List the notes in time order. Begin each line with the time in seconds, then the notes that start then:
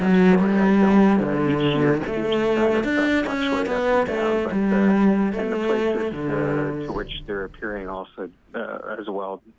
0.00 F#3
0.38 G3
1.19 D3
2.06 A3
2.84 D4
3.26 C#4
3.65 B3
4.06 A3
4.51 G3
5.32 A3
6.12 D3